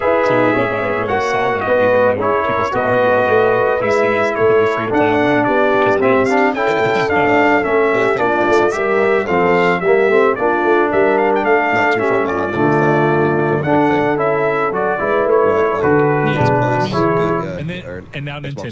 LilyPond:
<<
  \new Staff \with { instrumentName = "trumpet" } { \time 4/4 \tempo 4 = 110 e''2 fis''4 dis''4 | cis''4 dis''2 e''4 | cis''4 fis''4 d''4 e''8 f''8 | g''4 f''4 e''4 d''4 |
e''4 f''4 e''4 d''4 | e''8 f''16 g''16 f''4 e''8 d''4.~ | d''4 fis''4 e''4 d''4 | cis''4 b'2 cis''4 | }
  \new Staff \with { instrumentName = "horn" } { \time 4/4 b'4 cis''2 b'4 | gis'8 ais'8 b'2. | a'2 g'2 | a'2~ a'8 g'8 f'4 |
ais'4 a'4 g'4 f'4 | ais'4 a'4 g'8 f'4.~ | f'4 a'2~ a'8 b'8~ | b'8 a'4. gis'8 fis'8 gis'4 | }
  \new Staff \with { instrumentName = "trombone" } { \time 4/4 gis'2 fis'2 | e'4 fis'2 e'4~ | e'4 d'2 c'8 d'8 | e'4 d'4 cis'4 d'4 |
g'4 c'4 ais8 c'8 d'4~ | d'2 cis'4 a4~ | a4 d'4 e'4 fis'8 e'8~ | e'4 fis'4 d'4 e'4 | }
  \new Staff \with { instrumentName = "tuba" } { \time 4/4 e'8 dis'8 cis'8 b8 ais4 b4 | cis'4 b4 a4 gis4 | a4 d'4 b4 c'4 | cis'4 d'4 a4 ais8 a8 |
g4 f4 g8 a8 ais8 a8 | g4 a2 d4~ | d4 d'4 cis'4 fis8 gis8 | a4 d4 b,4 e4 | }
>>